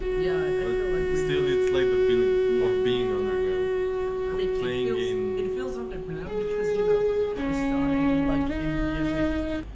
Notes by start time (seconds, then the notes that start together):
0.01 F#4
6.26 G#4
7.36 C#4
8.49 D#4